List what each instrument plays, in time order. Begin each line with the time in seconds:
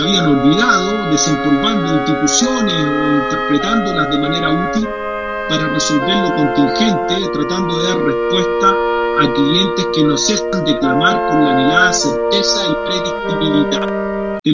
0.00 bassoon C#3, clarinet G#4, oboe C#5, flute F5
1.19 bassoon C#4
1.80 flute F#5
2.38 bassoon C4, oboe D#5, flute G#5
3.59 bassoon C#4, flute F5
4.23 oboe C#5
4.80 bassoon G#3, oboe C5, flute D#5
5.99 bassoon A3, clarinet F4, flute F5
7.20 bassoon A#3, oboe A#4, flute D5
10.21 flute D#5
10.80 bassoon A3, oboe C5, flute F5
11.98 bassoon A#3, oboe A#4, flute D5
12.62 bassoon G#3
13.21 bassoon G3, clarinet G4, flute D#5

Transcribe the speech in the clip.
habían olvidado, desempolvando instituciones o interpretándolas de manera útil para resolver lo contingente, tratando de dar respuesta a clientes que no cesan de clamar por la anhelada certeza y predictibilidad de